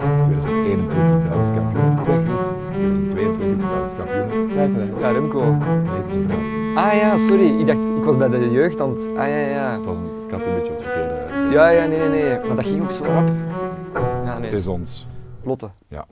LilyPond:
\new Staff \with { instrumentName = "double bass" } { \time 4/4 \tempo 4 = 133 d4 a4 e4 a,4 | d8 e8 fis4 g4 a8 g8 | fis4 b8 a8 g4 a4 | d8 e8 fis8 g8 a2~ |
a1~ | a2. ais4 | b4 cis'4 d'8 cis'8 b8 a8 | g8 fis8 e4 fis4 b,4 | }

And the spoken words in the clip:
2021, Belgisch kampioen wegrit. 2022, Belgisch kampioen tijdrijden. Ja, Remco. Nee, het is een vrouw. Ah ja, sorry. Ik dacht, ik was bij de jeugd aan het... Ah ja, ja. Het was een, ik had u een beetje op het verkeerde been Ja, ja, nee, nee, nee. Maar dat ging ook zo rap. Ja, nee. Het is ons Lotte.